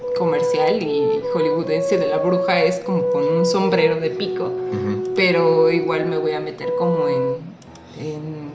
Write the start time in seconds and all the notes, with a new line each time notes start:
0.00 B4
0.82 A4
1.21 B4
1.62 C#5
2.83 B4
3.60 A#4
4.00 F#4
6.59 B4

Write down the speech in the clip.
comercial y hollywoodense de la bruja es como con un sombrero de pico, pero igual me voy a meter como en,